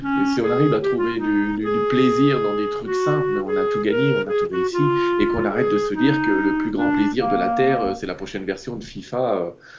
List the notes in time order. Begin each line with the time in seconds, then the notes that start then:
0.00 C#4
0.40 G#4
0.81 G4
0.97 F4
1.17 D#4
1.62 G#4
2.83 F#4
3.44 G#4
3.88 A#4
4.26 G#4
4.49 F#4
4.71 F4
5.50 G#4
5.92 D#4
6.73 D4
7.18 A#3